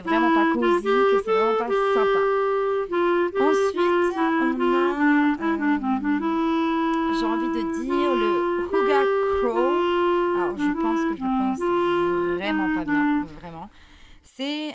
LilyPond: \new Staff \with { instrumentName = "clarinet" } { \time 4/4 \tempo 4 = 145 e'4. f'8 g'4 a'4 | g'2. f'4 | g'4 f'4 e'4 f'4 | d'4 e'8 d'8 c'8 d'8 e'4~ |
e'2. f'4~ | f'4 g'2 f'4~ | f'4. d'8 e'4 c'4 | f'2 dis'4 d'4 | }